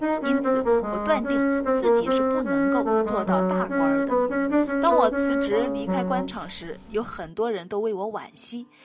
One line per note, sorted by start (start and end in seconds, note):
0.00 0.20 D#4
0.21 0.41 C#4
0.43 0.64 C4
0.64 0.81 A#3
0.81 1.22 G#3
1.22 1.63 C#4
1.64 1.82 C4
1.82 2.02 A#3
2.05 2.43 C4
2.43 2.84 C#4
2.84 3.04 A3
3.05 3.25 G#3
3.26 3.67 F#3
3.69 4.08 C#4
4.08 4.28 B3
4.29 4.49 C#4
4.50 4.66 D4
4.66 4.86 C#4
4.88 5.08 B3
5.10 5.50 C#4
5.50 5.86 C#3
5.86 6.26 F#3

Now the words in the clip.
因此我断定自己是不能够做到大官的。当我辞职离开官场时，有很多人都为我惋惜，